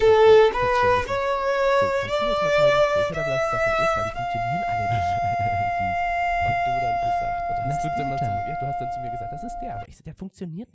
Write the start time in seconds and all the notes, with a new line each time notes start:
0.00 A4
0.53 B4
1.07 C#5
2.07 D5
3.14 E5
4.14 F5